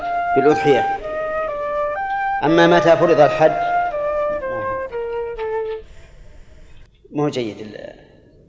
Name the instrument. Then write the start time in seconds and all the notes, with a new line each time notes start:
flute
0.00 F5
0.49 G5
1.00 D#5
1.47 D5
1.95 G5
2.43 D5
2.93 D#5
3.43 F5
3.91 D5
4.40 C5
4.90 A#4
5.36 A4